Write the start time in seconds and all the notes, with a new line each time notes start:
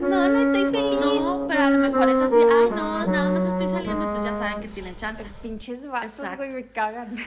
0.00 C#4
0.71 C#3
1.52 C#4
1.91 C4
2.30 A#3
2.69 G#3
3.05 F#3
3.85 G#3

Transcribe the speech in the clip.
No, no estoy feliz. No, pero a lo mejor es así, ay, no, nada más estoy saliendo, entonces ya saben que tienen chance. Pinches vatos, güey, me cagan.